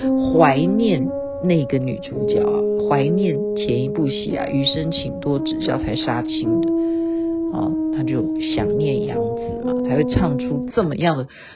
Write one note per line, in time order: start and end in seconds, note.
0.00 1.04 C4
1.04 2.11 C#4
2.14 4.28 G#3
4.29 5.35 C#4
5.35 6.42 D#4
6.43 7.49 E4
7.49 8.56 D#4
8.58 9.11 G#3
9.12 9.62 A#3
9.62 10.69 B3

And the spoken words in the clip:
怀念那个女主角啊，怀念前一部戏啊，《余生请多指教》才杀青的啊，他就想念杨紫嘛，才会唱出这么样的。